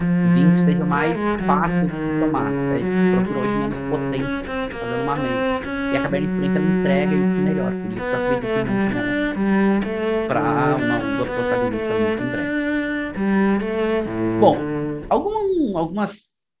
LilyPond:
\new Staff \with { instrumentName = "cello" } { \time 4/4 \tempo 4 = 128 f2 ais8 gis8 fis8 f8 | dis4 cis4 fis4 gis4 | cis4 cis'8 c'8 ais4 c'4 | cis'4 fis2.~ |
fis4 b4 a8 g8 d'4 | g4 a4 d4 d'8 cis'8 | b4 a4 d'2 | g4 a4 a,4 d4 | }